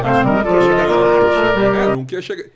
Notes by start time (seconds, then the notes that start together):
0.00 A3 C4 C5 F5
0.22 G3 A#4 D#5
0.43 F3 F4 A4 D5
0.69 D#5
0.87 A#3 A#4 D5
1.34 A3
1.54 G3 G4
1.76 D#5